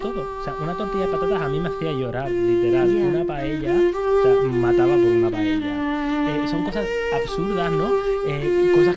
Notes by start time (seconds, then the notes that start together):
0.00 G4
2.24 F4
3.36 D#4
3.65 F4
3.93 G4
4.50 F4
5.32 D#4
5.60 D4
6.72 A#4
7.27 G4
8.42 F4